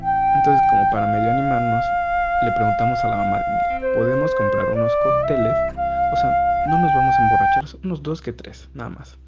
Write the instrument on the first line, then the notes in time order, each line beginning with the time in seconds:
flute
0.00 G5
0.95 F5
3.81 C5
4.74 D5
5.22 E5
5.76 F5
6.66 G5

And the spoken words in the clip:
Entonces, como para medio animarnos, le preguntamos a la mamá de Emily, ¿podemos comprar unos cócteles? O sea, no nos vamos a emborrachar, unos dos que tres, nada más.